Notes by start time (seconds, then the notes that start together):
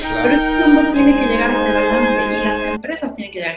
0.00 D#4 A#4 G5
0.93 G#3 C5 G#5